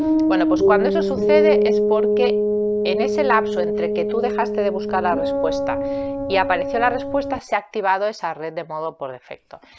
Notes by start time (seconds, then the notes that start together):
0.00 D#4
0.58 G3
1.15 G#3
5.11 C#4